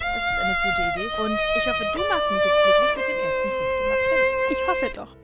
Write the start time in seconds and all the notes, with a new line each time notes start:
0.00 F5
0.96 D#5
1.97 D5
2.96 C5